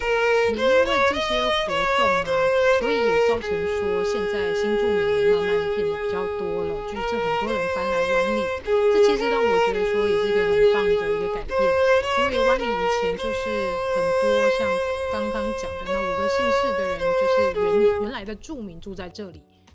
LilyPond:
\new Staff \with { instrumentName = "violin" } { \time 4/4 \tempo 4 = 106 ais'4 c''8 cis''8 dis''4 cis''4 | c''4 ais'4 gis'2~ | gis'1~ | gis'16 ais'4 c''2 gis'8.~ |
gis'16 ais'4 gis'2~ gis'8.~ | gis'16 c''4 cis''8 c''8 ais'4 c''8.~ | c''1 | cis''2 c''4 gis'4 | }